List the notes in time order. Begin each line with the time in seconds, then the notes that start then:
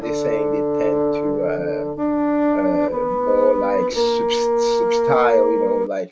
0.00 D3
1.95 D4
2.91 B3
3.94 A#3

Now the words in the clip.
they're saying they tend to uh, uh, more like sub, sub style, you know, like